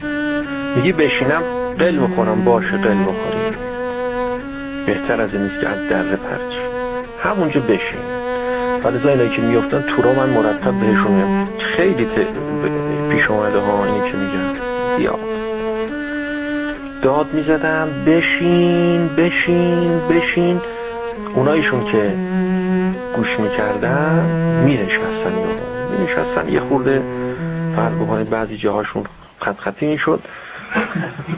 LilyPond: \new Staff \with { instrumentName = "cello" } { \time 4/4 \tempo 4 = 68 d'8 cis'8 b4 fis4 g8 a8 | b4 cis'4 d'4 b4 | ais4 b4 cis'4 d'4 | g4 a4 d4 b4 |
cis'8 b8 a4 d'4 cis'4~ | cis'2 b4 ais4 | gis4 fis4 b4 e4 | a4 b4 b,4 e4 | }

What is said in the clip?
میگی بشینم قل می‌خورم. باشه قل بخوری. بهتر از این نیست که از دره پرچی. همونجا بشین. فلزا اینایی که میفتن تو را من مرتب بهشون خیلی پیش اومده ها اینی که میگم زیاد. داد می‌زدم بشین بشین بشین. اونایشون که گوش می‌کردن مینشستن یا مینشستن. یه خورده فرض بکنید بعضی جاهاشون خط خطی می‌شد.